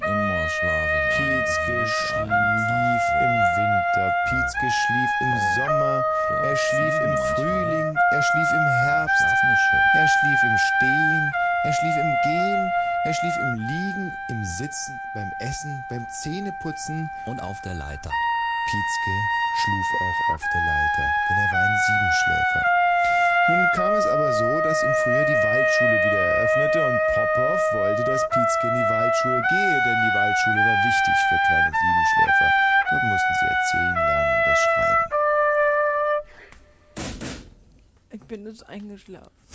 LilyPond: \new Staff \with { instrumentName = "trumpet" } { \time 4/4 \tempo 4 = 53 dis''2 f''2 | gis''4 dis''2 f''4 | g''2 f''2 | g''1 |
ais''2 gis''4 fis''4 | f''4 dis''2.~ | dis''4 e''4 fis''4 g''4 | a''8 g''8 fis''4 e''4 d''4 | }